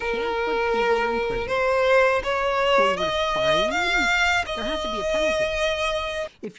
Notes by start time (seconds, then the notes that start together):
0.00 A#4
1.47 C5
2.23 C#5
2.96 D#5
3.70 F5
4.45 D#5